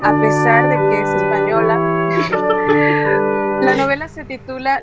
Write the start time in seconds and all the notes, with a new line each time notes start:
0.00 D3 D4 F#4 D5
0.74 G3 G4 B4
1.13 F#3
1.50 E3 E4 C#5
2.28 F#3 D4 A4 D5
2.66 D3
3.04 G3 B4
3.43 G4